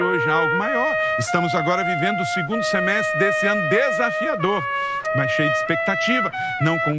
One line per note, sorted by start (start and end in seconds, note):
0.00 0.61 A#4
0.61 1.25 D#5
1.26 2.50 F5
2.50 4.39 D#5
4.39 5.02 C#5
5.04 5.66 D#5
5.66 6.29 E5
6.32 6.60 F#5
6.60 6.92 E5